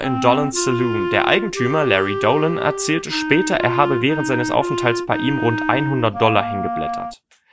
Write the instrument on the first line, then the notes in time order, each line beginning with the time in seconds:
clarinet
0.02 C4
0.52 F4
1.53 G4
3.07 D#4
3.56 F4
4.05 D#4
4.57 F4
5.07 D#4
6.12 A#3